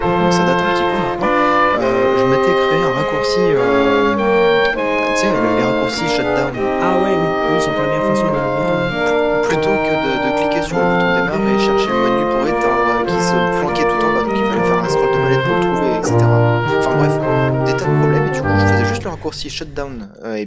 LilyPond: <<
  \new Staff \with { instrumentName = "oboe" } { \time 4/4 \tempo 4 = 101 c''2 d''4 dis''4~ | dis''2 f''4 g''4 | gis''4 f''2 dis''4~ | dis''2 f''2 |
g''2 f''4 dis''4~ | dis''4 d''4 c''4 d''4 | dis''8 d''8 c''2 ais'4~ | ais'4 c''8 ais'8 a'4 g'4 | }
  \new Staff \with { instrumentName = "saxophone" } { \time 4/4 a'2 b'4 c''4~ | c''2 cis''2 | c''2 ais'8 gis'8 g'4~ | g'4 c''2 ais'4~ |
ais'2 a'4 ais'4 | c''4 ais'4 a'4 ais'4~ | ais'2 a'4 f'4 | g'4 a'8 g'8 fis'4 d'4 | }
  \new Staff \with { instrumentName = "horn" } { \time 4/4 f'2. g'4~ | g'4 gis'2 ais'4 | dis'2 d'4 dis'4~ | dis'2. d'4 |
dis'4 d'4 c'4 g'4 | f'1 | ais4 g'4 f'8 dis'8 d'4 | dis'2 a8 ais16 c'16 ais4 | }
  \new Staff \with { instrumentName = "double bass" } { \time 4/4 f4 f'8 dis'8 d'4 c'4~ | c'4 gis4 cis'4 ais4 | gis4 a4 ais8 b8 c'4~ | c'8 ais8 gis8 g8 gis8 f8 ais4 |
dis2 f4 g4 | a4 ais4 f4 ais8 a8 | g8 f8 dis8 c8 f4 ais,4 | dis8 d8 c4 d4 g,4 | }
>>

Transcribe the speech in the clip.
donc ça date un petit peu maintenant, euh, je m'étais créé un raccourci euh, tu sais, le- les raccourcis shutdown. Ah ouais, oui, oui, c'est encore la meilleure façon de, de l'éteindre. hein. Plutôt que de, de cliquer sur le bouton démarre et chercher le menu pour éteindre, euh, qui se flanquait tout en bas, donc il fallait faire un scroll de molette pour le trouver, etc. Enfin bref, des tas de problèmes, et du coup je faisais juste le raccourci shutdown, euh, et